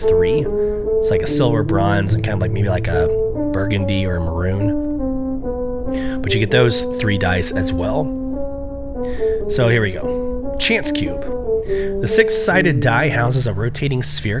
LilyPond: \new Staff \with { instrumentName = "tuba" } { \time 4/4 \tempo 4 = 144 a4 gis4 a4 d4 | e4 a,2 a4 | d'4 cis'2 d'4 | c'4 b4 c'4 g8 a8 |
b2 c'2 | cis'4. b8 a8 gis8 fis4 | b4 cis'4 d'8 cis'8 b8 a8 | g4 a4 d2 | }